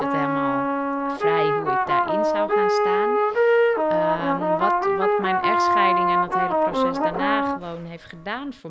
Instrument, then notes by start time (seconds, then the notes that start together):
trombone
0.00 C#4
1.20 G#4
1.66 F#4
1.88 F4
2.07 D#4
2.49 G#4
3.34 A#4
3.76 D#4
4.19 C#4
4.40 D#4
4.60 F4
4.81 G4
5.01 G#4
5.22 F#4
5.43 F4
6.31 F#4
6.50 D#4
6.72 C4
6.93 C#4
7.00 D#4
7.17 C#4